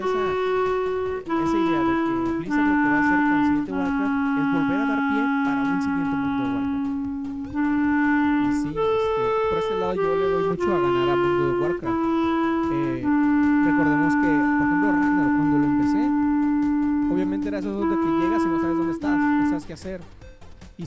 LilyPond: \new Staff \with { instrumentName = "clarinet" } { \time 4/4 \tempo 4 = 98 fis'2 e'2 | d'2 cis'2~ | cis'1~ | cis'16 d'2 a'4.~ a'16~ |
a'16 g'4 f'2 e'8.~ | e'4~ e'16 d'2~ d'8.~ | d'1~ | d'4 e'2 d'4 | }